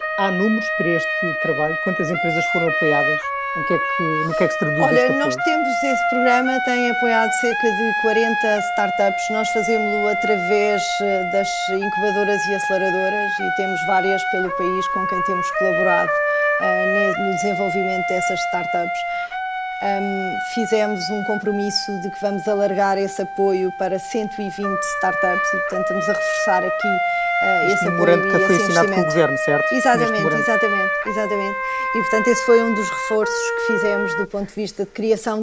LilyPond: \new Staff \with { instrumentName = "trumpet" } { \time 4/4 \tempo 4 = 56 dis''2 f''8 dis''8 cis''4 | dis''4 f''4 fis''4 gis''4 | f''2. gis''4~ | gis''8 fis''4 cis''4 dis''8 d''8 dis''8 |
f''2 fis''2 | g''2. d''4 | dis''4 f''4 d''4 dis''4 | d''4 c''2 ais'4 | }